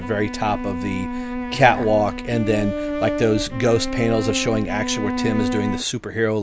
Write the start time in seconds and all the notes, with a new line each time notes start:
0.00 B3
2.31 D4
3.49 C4
4.67 B3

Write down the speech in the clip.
very top of the catwalk, and then like those ghost panels of showing action where Tim is doing the superhero